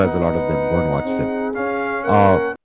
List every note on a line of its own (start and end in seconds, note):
0.00 1.04 B3
0.00 1.54 D#4
0.00 1.02 B4
0.00 1.53 F#5
1.04 1.55 C4
1.04 2.03 G#4
1.54 2.55 C#4
1.54 2.03 C#4
1.54 2.03 F5
2.03 2.54 A#3
2.03 2.54 A#4
2.03 2.54 F#5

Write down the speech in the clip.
has a lot of them. Go and watch them. Uh,